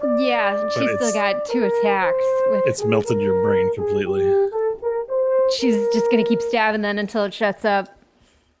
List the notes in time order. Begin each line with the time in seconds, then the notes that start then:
0.00 D5
1.49 A#4
2.00 C5
2.78 G#4
3.04 A#4
3.77 G#4
4.05 G4
4.51 A4
4.82 A#4
5.08 C5
5.59 A#4